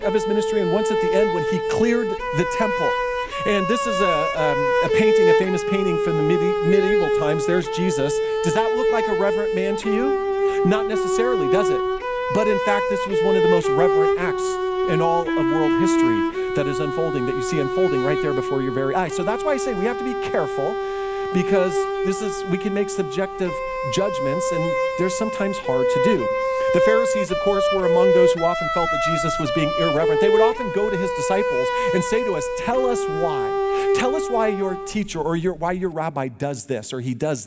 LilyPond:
\new Staff \with { instrumentName = "violin" } { \time 4/4 \tempo 4 = 55 a'2 b'4 cis''4 | b'8 a'8 gis'2 a'4~ | a'4 g'4 fis'4 b'4 | a'8 g'8 fis'4 e'4 fis'4~ |
fis'4. g'2~ g'8~ | g'4. c''2 b'8 | c''4 d''8 b'8 e''4 d''8 a'8 | b'2 g'2 | }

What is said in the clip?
of his ministry and once at the end when he cleared the temple. And this is a, um, a painting, a famous painting from the medieval times. There's Jesus. Does that look like a reverent man to you? Not necessarily, does it? But in fact, this was one of the most reverent acts in all of world history that is unfolding, that you see unfolding right there before your very eyes. So that's why I say we have to be careful because this is we can make subjective judgments and they're sometimes hard to do. The Pharisees of course were among those who often felt that Jesus was being irreverent. They would often go to his disciples and say to us, "Tell us why. Tell us why your teacher or your why your rabbi does this or he does